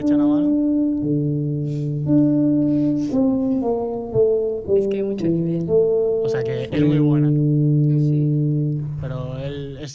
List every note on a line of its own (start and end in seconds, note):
0.00 1.02 D4
1.02 2.05 D3
2.05 3.08 D4
3.11 3.62 C4
3.62 4.12 A#3
4.12 4.64 A3
4.66 5.18 G3
5.19 5.67 E3
5.67 6.70 A3
6.71 8.78 D3